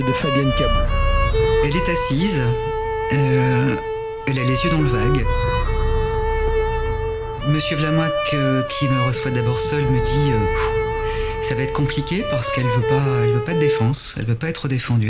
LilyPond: \new Staff \with { instrumentName = "violin" } { \time 4/4 \tempo 4 = 138 b'8 cis''8 d''4 cis''4 a'4 | b'4 a'2.~ | a'2 cis''4 fis'4 | b'4 a'2.~ |
a'4 d''2. | cis''4 a'2.~ | a'1 | d''8 cis''8 b'8 a'8 gis'4 a'4 | }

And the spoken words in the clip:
de Fabienne Cabou. Elle est assise, euh, elle a les yeux dans le vague. Monsieur Vlamac, euh, qui me reçoit d'abord seul, me dit euh, ça va être compliqué parce qu'elle veut pas, elle veut pas de défense, elle veut pas être défendue,